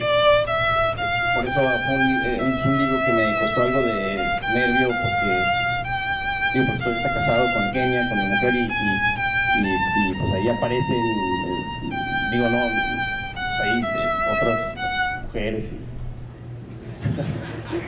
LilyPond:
\new Staff \with { instrumentName = "violin" } { \time 4/4 \tempo 4 = 126 d''4 e''4 f''4 g''4~ | g''4 e''2.~ | e''8. f''8 g''4 f''4.~ f''16~ | f''16 g''2 f''4.~ f''16~ |
f''16 g''2 gis''4 g''8.~ | g''16 a''4 ais''2~ ais''8.~ | ais''4 g''2. | fis''4 e''2 fis''4 | }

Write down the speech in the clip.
por eso fue un, es un libro que me costó algo de nervio porque, digo, porque estoy ahorita casado con Kenia, con mi mujer y, y, y- y, pues ahí aparecen, eh, digo, no, pues ahí eh, otras mujeres y